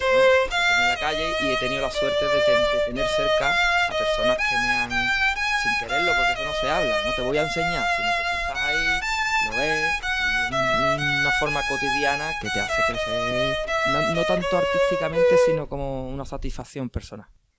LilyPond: \new Staff \with { instrumentName = "violin" } { \time 4/4 \tempo 4 = 123 c''4 f''4 dis''2 | d''2 dis''4 f''4 | dis''4 gis''4 g''4 gis''4 | f''4 dis''2 f''4~ |
f''4. fis''4 a''4 gis''8~ | gis''8 fis''4 e''4 fis''4 gis''8~ | gis''4. fis''8 e''8 dis''4. | e''4 dis''8 cis''4. b'4 | }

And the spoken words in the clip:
¿no? Lo he tenido en la calle y he tenido la suerte de, ten- de tener cerca a personas que me han sin quererlo, porque eso no se habla, no te voy a enseñar, sino que tú estás ahí, lo ves y es un- una forma cotidiana que te hace crecer, no, no tanto artísticamente, sino como una satisfacción personal.